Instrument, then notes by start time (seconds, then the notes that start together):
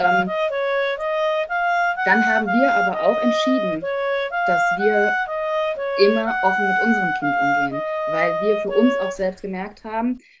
clarinet
0.00 F5
0.26 D#5
0.50 C#5
0.97 D#5
1.48 F5
1.95 F#5
2.44 F5
2.92 D#5
3.81 C#5
4.30 F5
4.78 F#5
5.27 D#5
5.76 C#5
6.24 F#5
7.20 F5
7.70 D#5
8.67 C#5